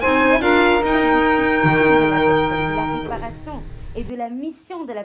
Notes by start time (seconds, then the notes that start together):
0.00 C4 D#4 C5 G#5
0.39 D4 F4 A#4 F5
0.81 D#4 G5
1.64 D#3